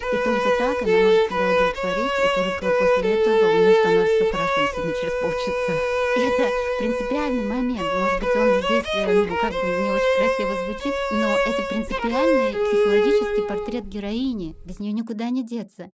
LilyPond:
\new Staff \with { instrumentName = "violin" } { \time 4/4 \tempo 4 = 139 b'2 a'4 b'4 | cis''2 b'4 a'4~ | a'2 cis''4 b'4~ | b'1~ |
b'2 cis''4 b'4 | cis''8 dis''8 gis'8 ais'8 c''2~ | c''4 cis''2~ cis''8 c''16 ais'16 | c''4 gis'2. | }